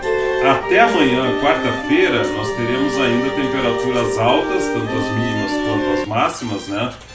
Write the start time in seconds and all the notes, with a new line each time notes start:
0.00 A3 F#4 C5 A5
0.60 G3 G4 A#4 A#5
1.21 D4 D#5 A5
1.52 C4
1.80 D4 F#4 D5
2.15 A#5
2.43 G3 G4
3.64 A#3
4.25 D#4 A#4 G5
4.55 D4
4.83 C4 D#5 A5
5.46 D4 F#4 D5
5.78 C5